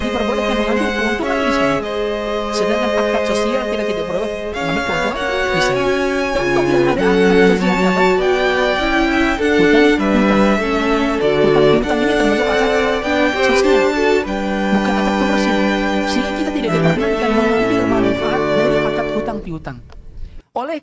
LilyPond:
<<
  \new Staff \with { instrumentName = "violin" } { \time 4/4 \tempo 4 = 99 dis''4~ dis''16 fis''8. e''4 dis''4~ | dis''2.~ dis''8 f''8~ | f''8 fis''4 gis''2 fis''8~ | fis''8 a''4 g''2 fis''8~ |
fis''8 e''2 d''4 fis''8~ | fis''4. g''4 a''4 g''8~ | g''2.~ g''8 e''16 g''16 | e''4.~ e''16 d''2~ d''16 | }
  \new Staff \with { instrumentName = "violin" } { \time 4/4 c''2 cis''4 c''4~ | c''2.~ c''8 cis''8~ | cis''2. b'8 a'8~ | a'8 cis''4 d''4. e''8 a'8~ |
a'8 b'4 a'2 d''8~ | d''2 c''16 b'16 c''8 a'8 b'8~ | b'2.~ b'8 g'8 | a'4. g'8 fis'2 | }
  \new Staff \with { instrumentName = "viola" } { \time 4/4 gis'1~ | gis'1~ | gis'8 cis'16 fis'4.~ fis'16 f'4 cis'8~ | cis'8 fis'2 e'4 d'8~ |
d'4. cis'4 fis'4 a'8~ | a'4. d'8 g'4 fis'8 d'8~ | d'1~ | d'8 b8 cis'4 a2 | }
  \new Staff \with { instrumentName = "cello" } { \time 4/4 gis2 cis'4 gis4~ | gis2.~ gis8 cis'8 | b8 ais8 b8 cis'4 cis4 fis8~ | fis4. b4 cis'4 d'8~ |
d'8 g4 a4 d4 d'8~ | d'8 c'4 b8 c'8 d'4 g8~ | g2.~ g8 e8 | a4 a,4 d2 | }
>>